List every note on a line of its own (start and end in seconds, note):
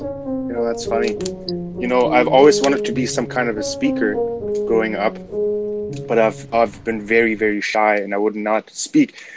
0.00 0.25 C#4
0.25 0.55 C4
0.55 0.84 A#3
0.85 1.15 G#3
1.19 1.46 F#3
1.46 1.76 F3
1.76 2.02 F#3
2.02 2.32 D#3
2.34 2.92 G#3
2.92 3.52 C#3
3.56 3.82 C#4
3.82 4.12 C4
4.13 4.40 A#3
4.40 4.70 G#3
4.70 5.29 F#3
5.31 5.89 G#3
5.89 6.48 C#3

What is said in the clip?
You know, that's funny. You know, I've always wanted to be some kind of a speaker growing up, but I've I've been very very shy and I would not speak